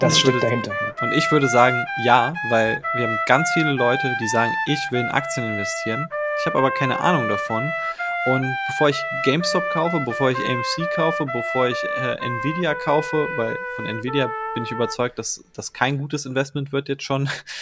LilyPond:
\new Staff \with { instrumentName = "trumpet" } { \time 4/4 \tempo 4 = 128 c''4. d''8 e''4 f''4 | g''4 gis''4 e''4 f''4 | g''4 a''4 g''8 f''8 e''4~ | e''4 d''4 c''4 d''4 |
e''4 f''4 g''4 e''4 | d''4 e''8 d''8 c''4 d''4 | e''4 d''4 c''4 b'4~ | b'2 a'2 | }